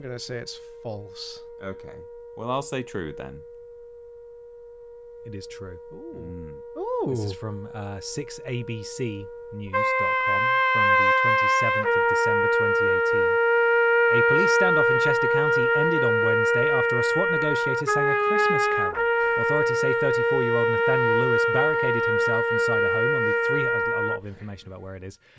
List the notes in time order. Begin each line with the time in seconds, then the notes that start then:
0.00 A#4
9.73 C5
11.84 A#4
17.87 G#4
18.96 A#4